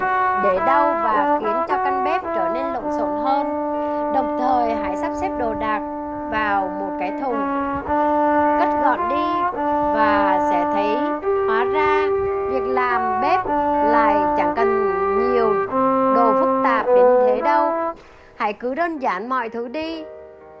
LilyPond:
\new Staff \with { instrumentName = "trombone" } { \time 4/4 \tempo 4 = 107 fis'4 e'4 d'8 e'8 fis'4 | e'4 d'2.~ | d'1~ | d'4 cis'4 d'2 |
f'4 d'2. | g'2. fis'4 | d'2 g'2 | c'2 b4 e'4 | }